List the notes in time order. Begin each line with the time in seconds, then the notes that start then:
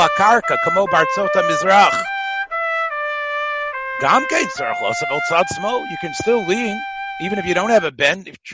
0.00 D5
0.42 E5
0.86 C5
1.23 D5
1.64 E5
2.04 G5
2.50 E5
2.90 D5
3.72 C5
4.56 F5
5.39 G5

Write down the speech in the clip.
Kamo Mizrach. You can still lean, even if you don't have a bed,